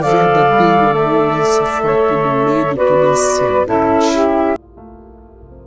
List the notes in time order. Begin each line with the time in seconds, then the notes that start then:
0.00 F3 A4 D5 F5
0.48 G3
0.92 A3 E5
1.85 C#5
2.75 B3 F#4 B4 D5
3.66 C#4 E4 A4 E5
4.12 G4